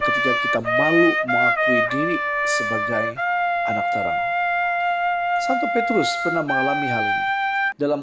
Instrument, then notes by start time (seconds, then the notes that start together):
trumpet
0.00 D5
0.64 D#5
1.27 F5
1.56 D#5
1.89 D5
3.16 F5
6.47 G5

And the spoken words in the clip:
ketika kita malu mengakui diri sebagai anak terang. Santo Petrus pernah mengalami hal ini. Dalam